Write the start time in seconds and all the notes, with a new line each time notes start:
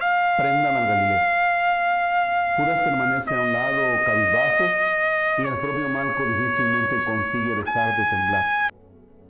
0.00 F5
3.26 D#5
5.43 C#5
7.65 G#5